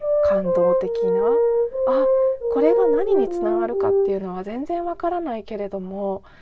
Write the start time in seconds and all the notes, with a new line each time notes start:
0.00 D5
0.43 C5
0.82 A#4
1.72 C5
2.40 A#4
3.05 G4
3.26 F4
3.71 G4